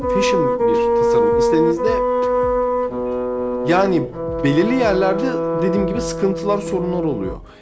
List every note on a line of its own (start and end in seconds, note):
0.00 0.57 B3
0.57 1.75 A#3
1.75 2.89 B3
2.89 4.06 B2
4.12 7.35 E3